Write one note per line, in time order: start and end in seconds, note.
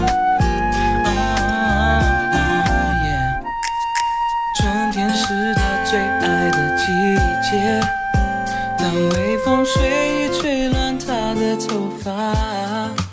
0.00 0.38 F#5
0.38 1.14 G#5
1.14 3.42 G5
3.43 4.54 A#5
4.54 4.92 G#5
4.94 8.93 G5
8.94 10.46 C5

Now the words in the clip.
最爱的季节，当微风随意吹乱她的头发，